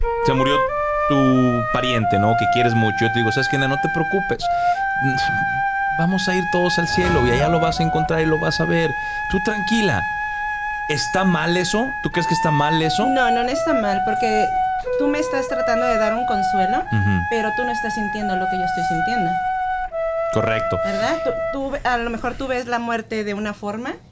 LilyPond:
\new Staff \with { instrumentName = "flute" } { \time 4/4 \tempo 4 = 89 ais'8 c''8 d''4 dis''4 f''4 | g''2~ g''8 f''8 g''4~ | g''4 gis''2 f''8 fis''8 | gis''1~ |
gis''2 a''4 fis''4 | e''8 fis''4. b'4 e''4 | fis''4 gis''2 fis''4~ | fis''4. e''2~ e''8 | }